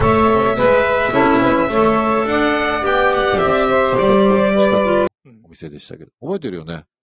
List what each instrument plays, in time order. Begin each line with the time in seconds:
0.00 double bass A3, clarinet A4, saxophone C#5, violin E5
0.56 double bass G#3, saxophone B4, clarinet B4
1.11 double bass C#4, clarinet E4, saxophone A4
1.41 saxophone B4
1.68 double bass A3, clarinet A4, saxophone C#5
2.25 double bass D4, saxophone D5, violin F#5
2.81 double bass B3, clarinet G4, violin G5
3.13 violin F#5
3.38 double bass C4, violin E5
3.68 saxophone C5
3.98 double bass G3, violin D5
4.54 saxophone B4
4.84 clarinet F4